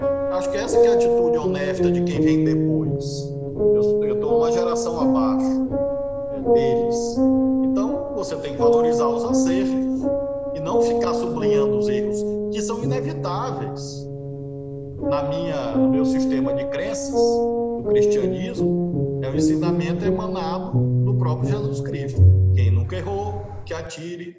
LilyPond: \new Staff \with { instrumentName = "tuba" } { \time 4/4 \tempo 4 = 84 cis'4 ais4 fis8 f8 dis4 | cis4 gis4 ais4 c'4 | cis'4 ais4 c'4 cis'4 | ais4 c'4 cis'4 ais4 |
gis2 cis2~ | cis4 cis'4 c'4 cis'4 | ais4 gis8 fis8 f8 cis8 dis8 f8 | fis4 b,4 cis4 fis,4 | }